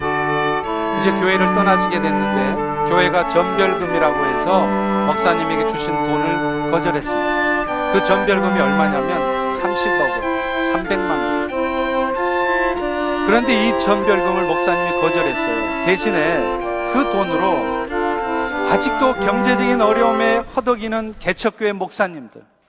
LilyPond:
<<
  \new Staff \with { instrumentName = "oboe" } { \time 4/4 \tempo 4 = 94 d''4 cis''4 d''4 b'4 | a'4 e''4 d''4 e''4~ | e''4 fis''2 a''4 | g''4 f''4 e''4 a''4 |
g''4 f''4 g''4 a''4 | ais''2 a''2~ | a''2 g''2 | f''2. e''4 | }
  \new Staff \with { instrumentName = "saxophone" } { \time 4/4 a'2.~ a'8 g'8 | a'4. g'8 fis'4 b'4 | a'2. d''4~ | d''4 b'4 c''2~ |
c''4 a'4 c''2 | d''4 c''2. | e''4 a'4 d''4 c''8 ais'8 | a'4 g'8 a'8 b'4 c''4 | }
  \new Staff \with { instrumentName = "saxophone" } { \time 4/4 fis'4 e'4 d'2~ | d'4 cis'4 d'2 | cis'4 d'2 f'4 | d'4 g'2 f'4 |
e'4 f'4 e'4 f'4~ | f'4 g'4 f'2 | e'4 f'2 e'4 | f'8 e'8 d'4 g'2 | }
  \new Staff \with { instrumentName = "cello" } { \time 4/4 d4 a8 g8 fis4 g4 | d4 a4 b8 a8 g4 | a4 d2 d'4 | b4 g4 c'4 f'4 |
e'4 d'4 c'4 f'8 e'8 | d'4 e'4 f'4. e'8 | d'8 cis'8 d'8 c'8 ais4 c'4 | d'8 c'8 b8 a8 g4 c'4 | }
>>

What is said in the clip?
이제 교회를 떠나시게 됐는데 교회가 전별금이라고 해서 목사님에게 주신 돈을 거절했습니다. 그 전별금이 얼마냐면 30억 원입니다. 300만 불입니다. 그런데 이 전별금을 목사님이 거절했어요. 대신에 그 돈으로 아직도 경제적인 어려움에 허덕이는 개척교회 목사님들,